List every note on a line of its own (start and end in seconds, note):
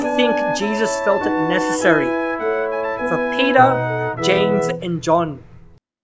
0.00 0.57 B3
0.00 0.61 D4
0.00 0.60 D5
0.00 0.59 G#5
0.57 1.16 C#4
0.57 1.20 E4
0.57 1.78 A5
0.65 1.21 C#5
1.20 1.79 D#4
1.20 1.79 F#4
1.20 2.40 B4
1.79 3.59 E4
1.79 2.39 E4
1.79 2.38 G#5
2.39 2.98 A3
2.39 2.98 C#5
2.39 2.68 F#5
2.70 2.83 G#5
2.83 2.97 A5
2.97 3.57 B3
2.97 3.86 B4
2.97 3.57 G#5
3.57 4.16 B2
3.57 4.19 D#4
3.57 4.16 F#5
3.86 4.16 A4
4.16 4.76 E3
4.16 4.78 B3
4.16 4.77 G#4
4.16 4.75 E5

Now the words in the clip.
think Jesus felt it necessary for Peter, James, and John